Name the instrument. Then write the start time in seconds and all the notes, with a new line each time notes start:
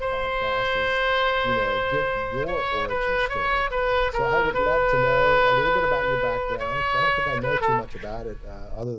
oboe
0.00 C5
2.47 C#5
2.88 B4
3.29 C#5
3.70 B4
4.13 A#4
4.53 B4
6.59 C#5
7.42 B4
7.60 A4